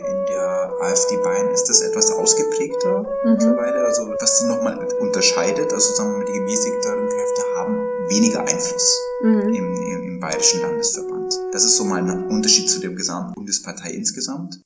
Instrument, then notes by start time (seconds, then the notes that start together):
horn
0.00 C#5
0.68 B4
1.70 A4
2.69 B4
3.04 C#5
3.38 D5
4.06 C#5
4.75 B4
10.30 A#4
10.93 F#4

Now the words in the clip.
in der AfD Bayern ist das etwas ausgeprägter mhm. mittlerweile. Also was die nochmal unterscheidet, also sagen wir mal, die gemäßigteren Kräfte haben weniger Einfluss. Mhm. Im, im, im bayerischen Landesverband. Das ist so mal ein Unterschied zu der gesamten Bundespartei insgesamt.